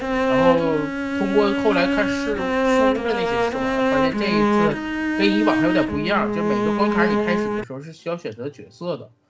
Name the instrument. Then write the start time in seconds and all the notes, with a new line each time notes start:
cello
0.00 C4
0.58 C#4
2.37 C4
2.95 A#3
3.52 C4
4.12 G#3
4.72 D#4
5.88 G#3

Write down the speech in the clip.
然后通过后来看试书屋的那些试玩，发现这一次跟以往还有点不一样，就每个关卡你开始的时候是需要选择角色的，